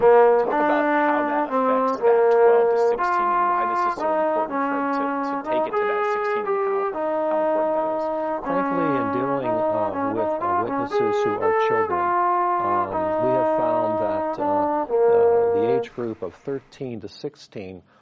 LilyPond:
\new Staff \with { instrumentName = "trombone" } { \time 4/4 \tempo 4 = 121 ais4 d'2 c'4 | ais2 f'2 | dis'4 cis'2 dis'8 gis'8~ | gis'4 g'4 dis'2~ |
dis'4 cis'2 dis'4 | cis'8 dis'8 f'8 cis'8 gis'4 a'4 | f'2 dis'2~ | dis'4 d'4 ais2 | }